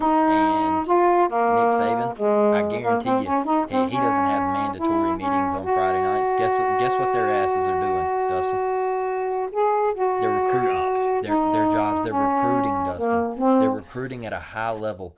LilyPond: \new Staff \with { instrumentName = "saxophone" } { \time 4/4 \tempo 4 = 139 dis'2 f'4 ais4~ | ais4 gis4. ais8 c'8 cis'8 | dis'8 c'8 cis'2 e'4 | cis'4 fis'2.~ |
fis'1~ | fis'2 gis'4 fis'4~ | fis'2 dis'2 | cis'2 ais4 c'4 | }